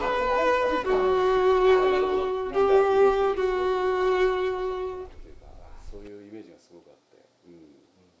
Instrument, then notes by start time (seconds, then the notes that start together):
violin
0.00 B4
0.84 F#4
2.53 G4
3.36 F#4